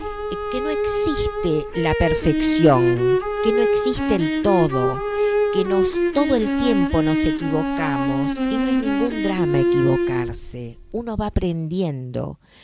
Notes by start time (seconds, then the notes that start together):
0.00 G#4
1.73 A#4
2.22 D#4
2.74 F4
2.97 F#4
3.20 G#4
3.96 C#4
4.19 D#4
4.45 F4
4.69 G4
4.94 G#4
5.65 F#4
5.93 F4
6.13 D#4
6.42 C#4
6.89 D#4
7.40 C#4
8.36 C4
8.83 C#4
9.11 D#4
9.36 F4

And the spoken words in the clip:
eh, que no existe la perfección, que no existe el todo, que nos todo el tiempo nos equivocamos y no es ningún drama equivocarse. Uno va aprendiendo,